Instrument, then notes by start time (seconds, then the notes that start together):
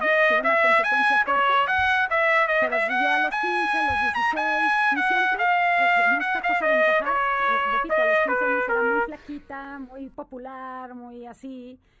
trumpet
0.00 D#5
0.43 E5
0.83 G#5
1.26 C#5
1.67 F#5
2.10 E5
2.47 D#5
2.71 E5
2.89 F#5
3.31 G#5
4.14 A#5
4.36 G#5
4.96 F#5
5.38 F5
6.20 F#5
6.43 F5
6.61 D#5
7.04 C#5
7.89 D#5
8.28 B4
8.68 A#4